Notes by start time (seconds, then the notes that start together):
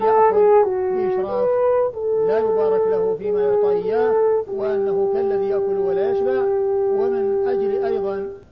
0.00 A4
0.32 G#4
0.64 F#4
1.29 B4
1.93 A4
3.20 G#4
3.81 A4
4.47 G4